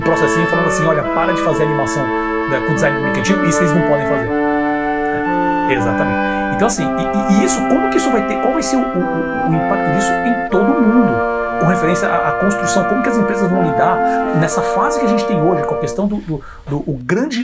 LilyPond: <<
  \new Staff \with { instrumentName = "flute" } { \time 4/4 \tempo 4 = 120 cis''4 d''4 e''8 d''8 cis''4~ | cis''2~ cis''8 d''4 e''8~ | e''8 fis''2 a''4 g''8~ | g''4. e''2~ e''8~ |
e''2 g''4 f''4~ | f''4 d''2.~ | d''2. f''4~ | f''8 dis''8 d''2. | }
  \new Staff \with { instrumentName = "oboe" } { \time 4/4 a'2 b'4 a'4~ | a'1~ | a'2.~ a'8 b'8~ | b'4. g'2~ g'8~ |
g'2. a'4~ | a'4 f'2.~ | f'1~ | f'1 | }
  \new Staff \with { instrumentName = "clarinet" } { \time 4/4 e'4 fis'4 e'2~ | e'2~ e'8 d'4. | cis'8 d'2.~ d'8~ | d'4. c'2~ c'8~ |
c'1~ | c'4 ais2.~ | ais2. c'8 ais8 | c'4 ais2. | }
  \new Staff \with { instrumentName = "bassoon" } { \time 4/4 a4 fis4 gis4 a4~ | a4. g16 a16 g8 fis8 d8 a8~ | a8 d2 f4 g8~ | g4. c2~ c8 |
c'2 e4 f4~ | f4 ais2 ais,4~ | ais,2 ais4 a4~ | a4 ais2. | }
>>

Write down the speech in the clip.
processinho falando assim, olha, para de fazer animação da, com o design do Mickey antigo, isso eles não podem fazer. Exatamente. Então assim, e, e, isso, como que isso vai ter, qual vai ser o, o, o impacto disso em todo mundo? com referência à, à, construção, como que as empresas vão lidar nessa fase que a gente tem hoje, com a questão do, do, do o grande